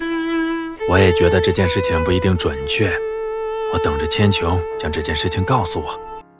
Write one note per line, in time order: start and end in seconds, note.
0.00 0.77 E4
0.79 1.56 A4
1.56 2.33 B4
2.33 6.21 A4